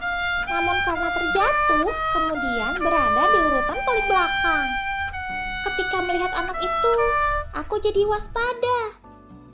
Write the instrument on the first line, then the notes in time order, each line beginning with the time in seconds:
oboe
0.00 F5
0.46 G5
0.94 F5
1.39 D5
1.85 D#5
2.34 F5
2.80 D5
3.73 G5
5.12 F#5
6.52 E5
6.97 D5